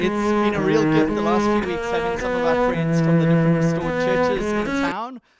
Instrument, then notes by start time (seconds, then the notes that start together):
cello
0.00 G#3
0.56 D#3
1.08 G#3
1.64 A#3
2.20 B3
2.73 E3
3.81 B3
4.38 G#3
4.65 C#4